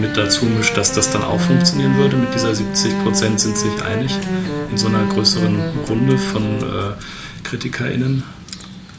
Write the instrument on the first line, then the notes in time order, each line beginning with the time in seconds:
cello
0.00 D4
0.44 A#3
0.86 C4
1.32 F3
1.73 G3
2.12 C4
2.55 G3
3.41 G#3
3.84 A3
4.06 G3
4.23 F#3
4.47 D3
4.68 G3
5.32 F3
5.55 E3
5.75 D3
5.86 C3
5.95 G3
6.39 C3